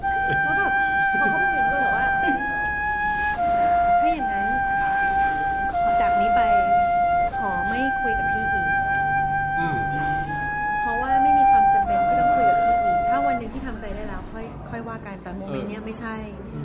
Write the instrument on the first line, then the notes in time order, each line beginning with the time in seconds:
flute
0.00 G5
2.36 G#5
3.36 F5
4.17 G5
5.72 F5
7.31 G5
10.26 G#5
11.06 G5
11.85 F5